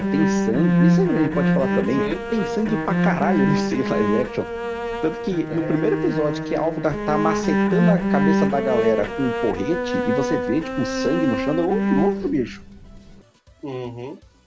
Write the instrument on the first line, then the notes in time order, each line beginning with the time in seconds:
cello
0.00 G3
0.54 F3
1.05 D#3
1.33 F3
1.60 G3
1.84 G#3
2.12 A#3
2.67 D#3
2.88 F3
3.18 G3
3.73 G#3
4.25 A#3
5.31 D#3
6.91 G#3
7.43 G3
7.70 F3
8.00 G3
8.50 A3
9.06 A#3
9.55 B3
10.62 C4
11.68 G3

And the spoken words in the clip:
tem sangue. Isso aí a gente pode falar também. Sim, sim. Tem sangue pra caralho nesse live action. Tanto que no É. primeiro episódio que a Álvida tá macetando a cabeça da galera com um porrete e você vê, tipo, sangue no chão, ô, louco, bicho. Uhum.